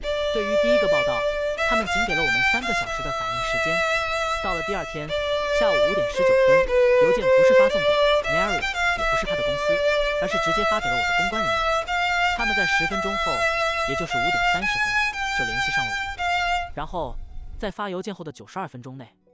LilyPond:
\new Staff \with { instrumentName = "violin" } { \time 4/4 \tempo 4 = 115 d''2. e''8 f''8 | g''4 f''8 e''2~ e''8~ | e''4.~ e''16 d''2 c''16~ | c''8. b'4 c''4 d''4 e''16~ |
e''16 f''16 g''16 f''8 e''8 d''2 e''16~ | e''8. f''4 e''4 f''4 g''16~ | g''8. e''2~ e''16 f''4 | gis''4 g''2 f''4 | }